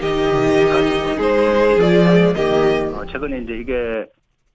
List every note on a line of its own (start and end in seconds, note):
0.00 1.17 D#3
0.00 1.76 D#4
0.00 1.16 G4
0.00 1.19 D#5
1.16 1.76 G#3
1.16 2.34 G#4
1.16 1.79 C5
1.76 2.35 F3
1.76 2.08 F4
1.76 2.34 D5
2.09 2.35 G#3
2.34 2.94 D#3
2.34 2.94 A#3
2.34 2.94 G4
2.34 2.93 D#5